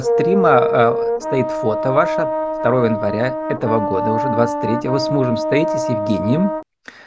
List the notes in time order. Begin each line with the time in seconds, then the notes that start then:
0.00 A#3
1.20 D#4
3.64 D4
4.83 D#4